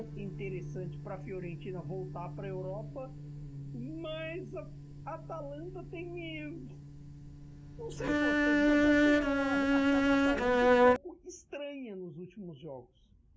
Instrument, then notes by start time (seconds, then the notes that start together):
cello
0.00 D3
8.07 D4
9.22 C#4
10.38 B3